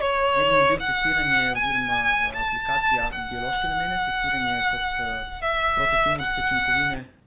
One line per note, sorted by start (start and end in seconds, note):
0.00 0.77 C#5
0.80 1.55 F#5
1.55 2.31 G#5
2.33 3.10 A5
3.11 5.41 F#5
5.41 6.18 E5
6.18 6.95 F#5